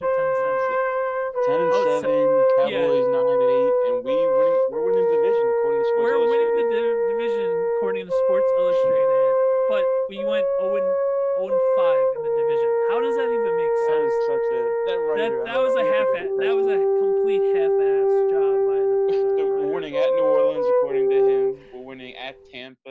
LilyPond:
\new Staff \with { instrumentName = "horn" } { \time 4/4 \tempo 4 = 89 c''2 b'4 c''4 | b'2 c''4 ais'4~ | ais'1 | c''2. cis''4~ |
cis''4 c''4 ais'2~ | ais'2. c''4 | g'1~ | g'4. c''4 b'8 g'4 | }